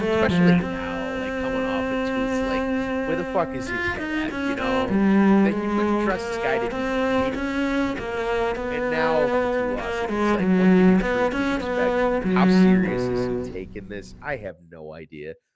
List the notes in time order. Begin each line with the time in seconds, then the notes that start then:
0.00 A3
0.29 F3
0.61 C4
3.66 F4
3.97 D#4
4.31 C#4
4.58 C4
4.89 G3
5.50 G#3
6.10 A#3
6.71 C4
7.34 C#4
7.98 A#3
8.55 B3
9.79 A#3
10.08 G#3
10.39 F#3
11.01 B3
11.32 C#4
11.60 B3
12.23 F#3
12.87 B2